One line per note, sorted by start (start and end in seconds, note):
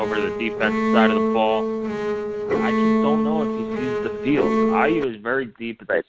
0.00 0.62 G#3
0.64 1.88 A3
1.88 2.51 G#3
2.53 3.75 A3
3.75 4.37 G#3
4.40 5.03 A3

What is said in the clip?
over to the defensive side of the ball. I just don't know if he sees the field. IU is very deep at right.